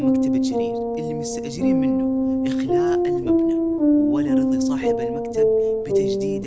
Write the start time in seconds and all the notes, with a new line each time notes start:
0.00 C4
0.51 A#3
1.60 C4
2.68 F4
3.25 E4
3.78 D4
4.27 C4
4.82 A#3
5.34 A3
5.89 G3